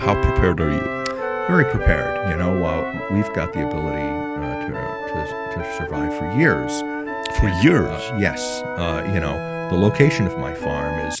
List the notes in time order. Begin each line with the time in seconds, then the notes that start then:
0.00 C3 E4 G4 C5
0.57 C4 G4 C5 E5
1.17 B3 A4 F#5
1.48 A3
1.75 B3 G4 D5 G5
2.34 C4 C5 E5
2.65 F#4
2.95 C#4 E4 A4
3.52 D4 F#5
4.41 G5
4.71 C#4 E4 A5
5.00 D4
5.29 E4
5.59 G5
5.89 D4 F#5
7.05 C#4 E4 A5
7.63 A3 C#5 F#5
8.22 B3 D#4 B4
8.82 E3 E4 G#5
9.98 E4
10.28 F#5
10.59 B3 D4 G#5